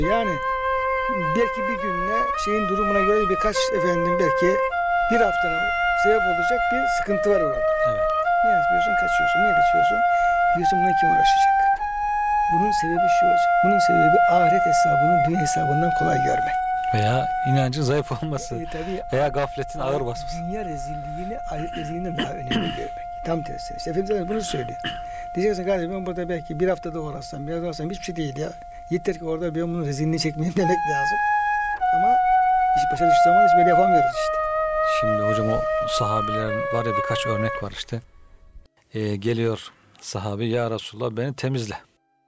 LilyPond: \new Staff \with { instrumentName = "flute" } { \time 4/4 \tempo 4 = 51 c''4. cis''8 dis''4 c''4 | f''2 dis''4 f''4~ | f''4 g''4 gis''4 f''4~ | f''4 fis''2 f''4~ |
f''1~ | f''1~ | f''2 gis''4 fis''4 | f''4 dis''2 cis''4 | }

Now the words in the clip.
yani. Belki bir günle şeyin durumuna göre birkaç efendim belki bir haftana sebep olacak bir sıkıntı var orada. Evet. Ne yapıyorsun? Kaçıyorsun. Niye kaçıyorsun? Diyorsun buna kim uğraşacak? Bunun sebebi şu hocam. Bunun sebebi ahiret hesabını dünya hesabından kolay görmek. Veya inancın zayıf olması. E, tabii Veya gafletin ağır basması. Dünya rezilliğini ahiret rezilliğinden daha önemli görmek. Tam tersi. İşte Efendimiz bunu söylüyor. Diyeceksin kardeşim ben burada belki bir haftada uğraşsam, biraz uğraşsam hiçbir şey değil ya. Yeter ki orada ben bunun rezilliğini çekmeyeyim demek lazım. Ama iş başa düştüğü zaman hiç böyle yapamıyoruz işte. Şimdi hocam o sahabilerin var ya birkaç örnek var işte. Ee, geliyor sahabi ya Resulallah beni temizle.